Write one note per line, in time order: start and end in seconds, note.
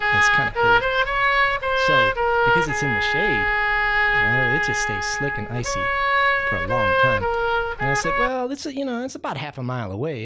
0.00 0.50 G#4
0.55 0.80 A#4
0.80 1.05 C5
1.05 1.59 C#5
1.61 2.15 C5
2.15 2.67 A#4
2.67 5.62 G#4
5.64 6.68 C#5
6.68 7.21 C5
7.21 7.74 A#4
7.78 8.03 G#4
8.03 8.29 C#5